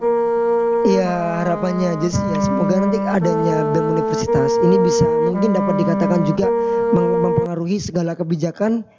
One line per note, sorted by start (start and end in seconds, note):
0.00 1.03 A#3
1.03 2.10 G#3
2.11 3.19 G3
3.19 4.25 A3
4.25 5.32 A#3
5.32 6.39 G3
6.40 7.46 A#3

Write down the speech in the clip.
Ya harapannya aja sih ya semoga nanti adanya BEM universitas ini bisa mungkin dapat dikatakan juga mempengaruhi segala kebijakan